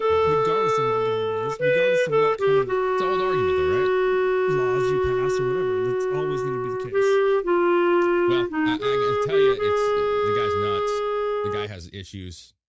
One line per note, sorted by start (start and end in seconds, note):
0.00 1.58 A4
1.59 2.09 B4
2.09 2.36 A4
2.38 2.65 G4
2.65 6.90 F#4
6.91 7.43 G4
7.43 8.49 F4
8.49 8.75 D#4
8.78 9.29 G#4
9.29 9.56 G4
9.56 11.67 G#4